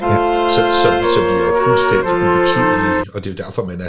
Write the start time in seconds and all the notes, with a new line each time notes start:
0.00 A3 F4 C5 F5
1.01 A#3 C#5
1.54 F#4 A#4
2.02 F3 F4 A4 C5
2.53 D#4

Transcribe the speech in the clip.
ja. Så, så, så vi er jo fuldstændig ubetydelige, og det er jo derfor, man er